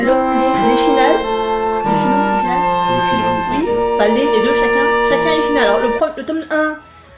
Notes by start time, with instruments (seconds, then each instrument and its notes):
0.00 bassoon C4, clarinet E4, oboe C5, flute G5
0.61 bassoon A#3
1.21 bassoon A3, clarinet F4, flute A5
1.83 bassoon G3, oboe A#4
2.43 bassoon F3, oboe C5
3.60 bassoon A#3, oboe D5, flute A#5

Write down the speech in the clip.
Le- les, les finales. Les Mhm. finaux, les finales Ou le final, moi je Oui. pense. Enfin, les, les deux, chacun. Chacun est final. Alors, le, pro- le tome 1